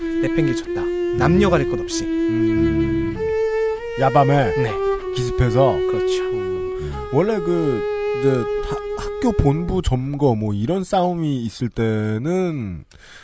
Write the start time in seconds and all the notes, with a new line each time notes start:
0.00 E4
0.66 F4
1.90 E4
3.15 A4
3.77 A#4
4.40 A4
4.68 G4
5.00 F#4
6.93 G#4